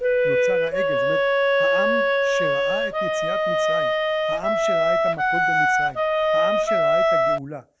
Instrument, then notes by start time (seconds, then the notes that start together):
clarinet
0.00 B4
0.72 C#5
2.92 D#5
4.41 E5
5.16 F#5
5.95 D#5
6.65 E5